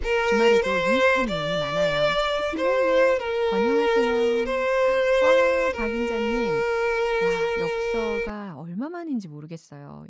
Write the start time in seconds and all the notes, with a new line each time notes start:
0.03 A#4
0.62 C5
1.28 D5
2.57 C5
3.19 A#4
4.45 C5
5.73 A#4